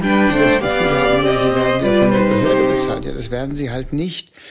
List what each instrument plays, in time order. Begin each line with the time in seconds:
0.00 cello G3, viola D4, violin B4 G5
0.31 cello A3, violin C5
0.59 cello B3, viola G4, violin D5 F5
1.20 cello C4, violin D#5
1.52 violin C5
1.80 cello G3, viola F4, violin B4 D5
2.09 viola D#4, violin C5
2.41 cello C3, violin G4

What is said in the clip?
die das Gefühl haben, ja, sie werden ja von der Behörde bezahlt. Ja, das werden sie halt nicht.